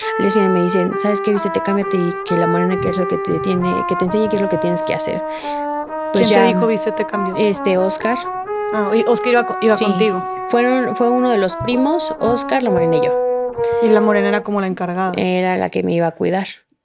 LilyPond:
\new Staff \with { instrumentName = "trombone" } { \time 4/4 \tempo 4 = 133 a'2 g'4 e'4 | g'4 a'4 g'2 | f'4 dis'2. | d'4 dis'2~ dis'8. f'16~ |
f'16 dis'8 cis'8 dis'8 f'8 fis'8 gis'4~ gis'16~ | gis'8. fis'2.~ fis'16~ | fis'4. e'8 dis'4 cis'4 | b2 ais2 | }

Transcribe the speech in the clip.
al día siguiente me dicen, ¿sabes qué? Viste, te cámbiate y que la morena, qué es lo que te tiene, que te enseñe qué es lo que tienes que hacer. Pues ¿Quién te dijo, viste, te cambió? Este, Oscar. Ah, Oscar iba, iba contigo. Fueron, fue uno de los primos, Oscar, la morena y yo. Y la morena era como la encargada. Era la que me iba a cuidar.